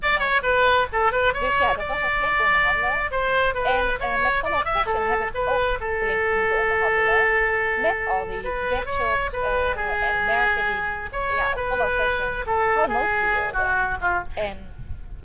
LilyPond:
\new Staff \with { instrumentName = "oboe" } { \time 4/4 \tempo 4 = 135 d''8 cis''8 b'4 a'8 b'8 cis''4 | d''2. c''4 | b'4 cis''4 d''8 e''8 a'4 | b'4 a'2.~ |
a'2. b'4 | cis''4 b'4 gis'2~ | gis'4 cis''4 b'2 | a'4 gis'4. fis'4 f'8 | }